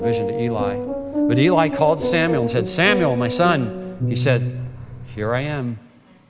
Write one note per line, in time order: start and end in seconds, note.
0.00 0.57 A#3
0.58 0.86 B3
0.86 1.12 C#4
1.12 1.70 D4
1.70 1.98 C#4
2.01 2.26 B3
2.26 2.55 A#3
2.56 2.85 F#3
2.85 3.42 B3
3.42 3.99 F#3
3.99 4.57 B2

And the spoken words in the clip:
vision to Eli. But Eli called Samuel and said, Samuel, my son. He said, Here I am.